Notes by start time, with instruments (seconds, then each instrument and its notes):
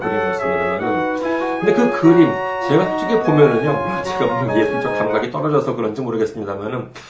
0.00 tuba F#3, trombone A4, horn C#5, trumpet F#5
0.38 tuba C#4, trombone G#4, trumpet E5
0.78 tuba D#4, trombone F#4, horn B4, trumpet F#5
1.21 trombone E4, tuba E4, trumpet G#5
1.39 trombone F#4
1.60 tuba F4, trombone G#4, horn C#5
2.00 tuba F#4, trombone F#4, trumpet A#5
2.61 tuba F4
2.80 tuba D#4, horn D#5
3.03 tuba C#4
3.21 tuba B3, trumpet G#5
3.62 tuba C#4, trombone F4, horn C#5
4.03 tuba F#3, trombone F#4, trumpet A#5
4.28 trombone F4
4.46 tuba G#3, trombone D#4, trumpet G#5
4.67 trombone C#4
4.84 trombone D#4, horn C5
5.08 trumpet F#5